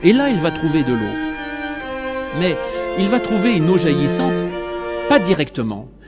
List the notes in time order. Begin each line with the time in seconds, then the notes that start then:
0.00 D#3 D#4 A#4 G5
0.89 D#4
1.35 D4
1.79 C4 C5
2.27 A#3
2.70 A3 F4 F5
3.58 F3 A4 D#5
4.48 A#3 A#4 D5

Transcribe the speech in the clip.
Et là, il va trouver de l'eau. Mais il va trouver une eau jaillissante, pas directement